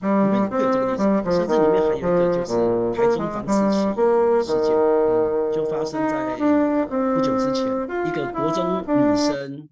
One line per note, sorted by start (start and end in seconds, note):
0.02 0.50 G3
0.50 0.97 C4
0.97 1.22 G3
1.24 1.46 F3
1.46 1.96 D#3
2.01 2.46 F3
2.46 2.96 A#2
2.96 3.17 A#3
3.17 3.42 G#3
3.46 3.95 G3
3.95 4.44 A#3
4.46 5.91 D#3
5.91 6.38 D#4
6.38 6.87 D4
6.89 7.88 C4
7.88 8.33 F4
8.33 8.83 E4
8.87 9.36 D4